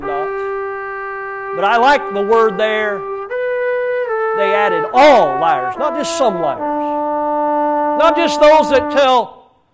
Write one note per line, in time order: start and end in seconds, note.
0.01 3.29 G4
3.29 4.08 B4
4.08 4.90 A4
4.94 5.75 F#4
5.75 6.57 E4
6.57 9.03 D4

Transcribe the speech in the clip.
not. But I like the word there. They added all liars, not just some liars. Not just those that tell